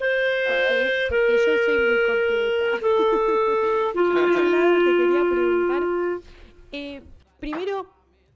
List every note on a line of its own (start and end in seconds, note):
0.00 1.11 C5
1.11 2.80 A#4
2.81 3.94 A4
3.94 6.21 F4